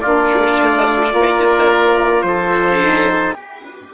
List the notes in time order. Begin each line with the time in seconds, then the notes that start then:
0.00 A#3 D4 F4 D5
0.58 A3
1.09 A#3 F4 A#4
2.22 F3 A4 C5
2.80 D#4